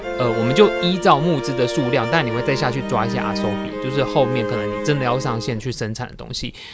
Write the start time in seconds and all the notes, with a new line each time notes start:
0.00 A3 F4 C5 F5
0.91 A#3 A#4 D5
2.35 G#3
2.75 G3 D#4 D#5
3.69 G#3 G#4 C5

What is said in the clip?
呃我们就依照募资的数量，但你会再下去抓一些阿收比，就是后面可能你真的要上线去生产的东西。